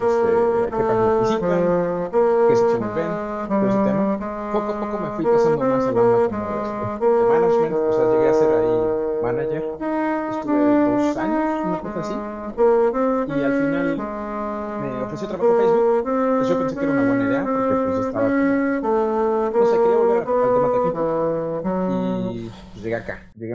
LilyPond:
\new Staff \with { instrumentName = "bassoon" } { \time 4/4 \tempo 4 = 86 ais4 a4 f4 ais4 | gis4 g4 gis4. ais8 | c'8 ais8 gis4 ais4 dis4~ | dis2 dis'4 d'4 |
dis'4 gis4 ais8 c'8 cis'4 | gis2 ais4 c'4 | cis'4 c'4 cis'4 a4 | ais4 b4 e4 fis4 | }